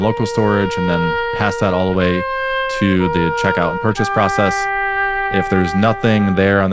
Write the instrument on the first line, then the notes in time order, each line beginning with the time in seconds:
oboe
0.00 A#4
1.98 C5
2.98 A#4
3.95 G4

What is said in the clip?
local storage, and then pass that all the way to the checkout and purchase process. If there's nothing there on